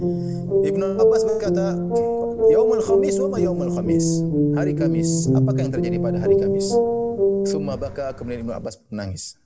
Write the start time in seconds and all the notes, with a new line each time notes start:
0.00 F3
0.49 G3
0.96 A3
1.45 F3
1.90 A#3
2.38 A3
2.87 G3
3.36 F3
3.85 E3
4.30 D3
4.77 E3
5.26 C3
5.75 F3
6.24 G3
6.70 A#3
7.17 G3